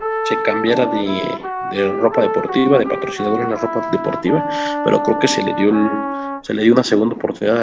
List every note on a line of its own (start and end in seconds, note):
0.00 0.69 A4
0.69 1.04 D4
1.05 1.40 E4
1.43 1.76 F#4
1.76 2.11 G4
2.11 2.47 A4
2.47 2.83 F#4
2.84 3.17 G4
3.17 3.53 F#4
3.54 4.25 E4
4.27 5.70 D4
5.71 6.43 C#4